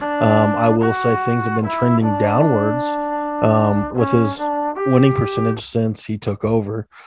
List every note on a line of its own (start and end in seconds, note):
0.00 0.80 D4
0.81 1.63 F#4
1.63 2.02 E4
2.02 3.94 D4
3.97 4.37 C#4
4.37 4.75 D4
4.75 5.56 G4